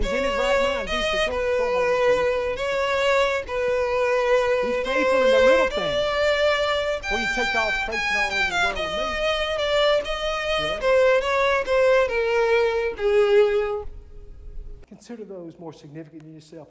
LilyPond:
\new Staff \with { instrumentName = "violin" } { \time 4/4 \tempo 4 = 139 cis''2 dis''4 b'4~ | b'2 cis''2 | b'2.~ b'16 c''8.~ | c''4~ c''16 d''2~ d''8.~ |
d''16 g''2 gis''4 g''8 f''16~ | f''16 dis''2 d''4 dis''8.~ | dis''4 c''4 cis''4 c''4 | ais'2 gis'2 | }